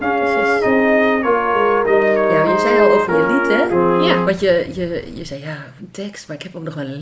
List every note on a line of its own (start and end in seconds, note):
0.00 0.60 C#4
0.00 0.62 C#4
0.00 1.24 G#4
0.00 0.61 F5
0.60 1.24 C4
0.60 1.21 D#4
0.60 1.22 D#5
1.22 1.53 A#3
1.22 1.85 F4
1.22 2.45 A#4
1.22 1.83 C#5
1.53 1.84 G#3
1.85 2.44 G3
1.85 3.07 D#4
1.85 2.15 D#5
2.15 2.46 C#5
2.44 3.05 G#3
2.44 3.06 G#4
2.44 3.08 C5
3.08 3.70 A#3
3.08 3.70 C#4
3.08 4.30 F4
3.08 3.69 A#4
3.70 4.32 F3
3.70 4.32 C4
3.70 4.31 G#4